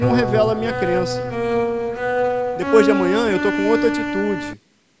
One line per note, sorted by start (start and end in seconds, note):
0.00 0.66 B2
0.66 1.31 B3
1.31 1.96 A#3
1.96 2.61 B3
2.61 3.26 C#4
3.27 4.53 D4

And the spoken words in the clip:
não revela a minha crença. Depois de amanhã eu estou com outra atitude.